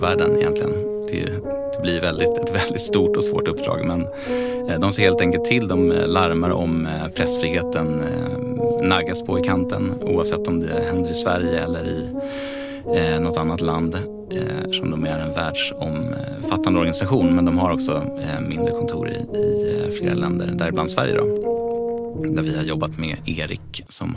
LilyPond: \new Staff \with { instrumentName = "tuba" } { \time 4/4 \tempo 4 = 84 gis2 cis'4 ais4 | gis4 cis'4 b4 ais4 | gis4 fis4 b2 | ais4 b4 gis4 ais4 |
b4 cis'4 ais4 gis4 | fis4 cis'2 dis'8 cis'8 | c'4 cis'4 ais4 gis4 | f4 fis8 gis8 ais4 dis4 | }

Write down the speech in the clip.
världen egentligen. Det, det blir väldigt, ett väldigt stort och svårt uppdrag. Men eh, de ser helt enkelt till, de eh, larmar om eh, pressfriheten eh, naggas på i kanten oavsett om det händer i Sverige eller i eh, något annat land eh, som de är en världsomfattande organisation. Men de har också eh, mindre kontor i, i flera länder, däribland Sverige. Då, där vi har jobbat med Erik som